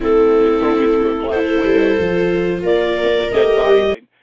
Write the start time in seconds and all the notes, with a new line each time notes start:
0.00 A3 C4 E4 A4
1.30 E4 A4 C5
1.63 G3
1.98 F3 F4
2.62 A#3 A#4 D5
3.31 A3 G4 D#5
3.63 G3